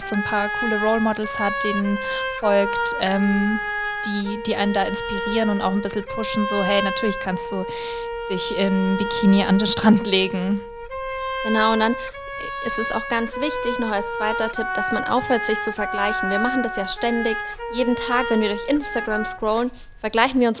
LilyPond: \new Staff \with { instrumentName = "oboe" } { \time 4/4 \tempo 4 = 99 gis'2 cis''4 c''4 | ais'4 gis'2 ais'4~ | ais'2 c''2 | ais'1~ |
ais'2 c''2 | cis''2 b'4 ais'4 | fis'4 gis'4 fis'2 | gis'4 ais'2 gis'8 fis'8 | }